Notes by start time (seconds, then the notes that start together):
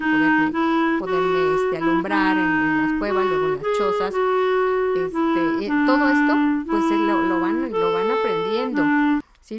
0.00 D#4
0.51 E4
1.03 F#4
1.77 E4
2.07 D#4
3.05 F#4
3.60 G#4
4.10 F#4
5.10 E4
5.66 D4
6.65 E4
7.70 A4
8.70 D4